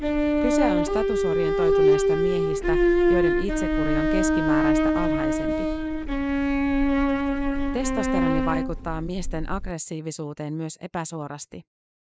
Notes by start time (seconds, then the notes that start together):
0.00 D4
0.87 G4
2.62 F4
3.47 D#4
6.06 C#4
7.81 C4